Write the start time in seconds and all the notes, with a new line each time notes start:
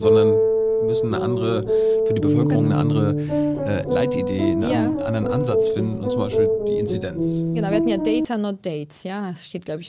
0.00 A3
1.09 F#3
1.66 A3
2.19 D3
3.28 D4
3.57 C#4
3.87 B3
4.38 E4
4.68 D#4
4.94 C#4
5.22 B3
5.50 A3
5.75 F#3
6.03 B3
6.32 A3
6.59 G#3
6.88 F#3
7.15 E3
7.70 E4
7.98 D#4